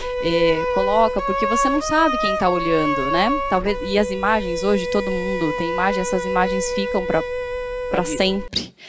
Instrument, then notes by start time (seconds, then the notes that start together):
viola
0.00 B4
1.18 C#5
1.80 D#5
2.40 C#5
3.64 B4